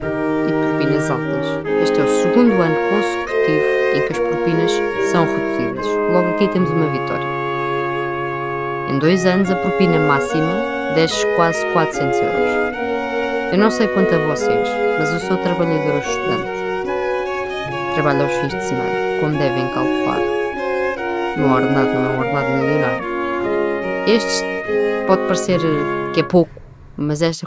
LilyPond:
<<
  \new Staff \with { instrumentName = "trumpet" } { \time 4/4 \tempo 4 = 73 ais'2 gis'4 cis''4 | dis''4 cis''2 c''4 | cis''2. dis''8 f''8~ | f''8 fis''4 dis''4 f''4 fis''8~ |
fis''8 dis''4 f''4 fis''4.~ | fis''8 gis''2 fis''4 gis''8~ | gis''4. fis''4. f''8 dis''8 | cis''8 dis''2~ dis''8 cis''4 | }
  \new Staff \with { instrumentName = "violin" } { \time 4/4 g'2 dis'4 ais'4 | c''4 ais'2 gis'4~ | gis'2.~ gis'8 cis''8~ | cis''4. b'8 ais'8 gis'4 ais'8~ |
ais'8 fis'4 gis'4 ais'8 b'8 cis''8 | ais'8 b'8 cis''16 dis''16 cis''8 b'8 ais'4 cis''8~ | cis''4 c''8 ais'8 gis'4 ais'4 | f'4 ais'4 gis'8 fis'8 f'4 | }
  \new Staff \with { instrumentName = "horn" } { \time 4/4 dis'4. cis'8 c'4 f'4 | fis'4 f'4 e'4 dis'4 | f'2. fis'8 gis'8~ | gis'8 cis'4 gis'8 fis'8 f'8 dis'8 cis'8~ |
cis'8 b2 cis'4 fis'8~ | fis'4. f'4 fis'4 f'8 | fis'8 gis'8 fis'8 f'8 dis'4 cis'8 c'8 | cis'2 c'4 gis4 | }
  \new Staff \with { instrumentName = "tuba" } { \time 4/4 dis2 gis4 ais4 | a4 ais8 gis8 g4 gis4 | cis2.~ cis8 cis'8 | b8 ais4 gis4 cis'8 b8 ais8~ |
ais8 b8 a8 gis4 fis4 ais16 fis16~ | fis8 cis'4 cis4 fis4 cis'8 | dis'8 f'8 cis'4 c'4 ais4~ | ais8 gis8 fis4 gis4 cis4 | }
>>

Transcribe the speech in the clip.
e de propinas altas, este é o segundo ano consecutivo em que as propinas são reduzidas. Logo aqui temos uma vitória. Em dois anos, a propina máxima desce quase 400 euros. Eu não sei quanto a vocês, mas eu sou trabalhadora estudante. Trabalho aos fins de semana, como devem calcular. O meu ordenado não é um ordenado milionário. Este pode parecer eh, que é pouco, mas esta